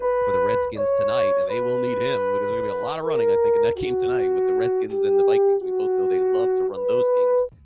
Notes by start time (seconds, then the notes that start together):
0.00 B4
0.75 C#5
1.48 B4
3.02 A#4
3.75 F#4
4.89 G4
5.60 F#4
6.73 B4